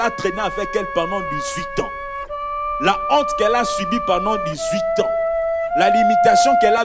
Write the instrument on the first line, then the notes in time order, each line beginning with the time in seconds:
flute
0.01 C#5
2.28 D5
4.56 E5
5.68 F5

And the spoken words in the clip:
a traîné avec elle pendant 18 ans, la honte qu'elle a subie pendant 18 ans, la limitation qu'elle a